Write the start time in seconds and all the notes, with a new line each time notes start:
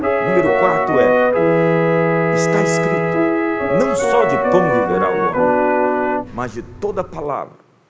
0.00 C#4 G#4 C#5 E5
0.45 A#3 F#4
0.87 B3 B4 D#5
1.32 E3 G#4 E5
3.13 E4
3.57 C#4 C#5
3.98 A#3 F#4 F#5
4.21 E5
4.43 B3 D5
4.67 B4
4.89 F#3 A#4 C#5
5.33 B3 D4 F#4 B4